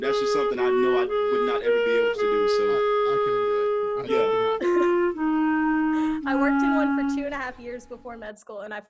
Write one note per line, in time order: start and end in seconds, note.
0.00 0.54 G#4
0.54 1.06 F#4
1.06 1.60 G#4
1.61 2.15 A#4
2.15 4.04 G#4
4.06 4.60 A4
4.60 5.13 F4
5.13 6.20 D#4
6.20 7.28 C#4